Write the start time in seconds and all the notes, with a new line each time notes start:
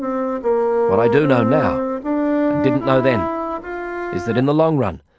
0.00 C4
0.42 A#3
1.20 C4
2.03 D4
2.80 E4
3.62 F4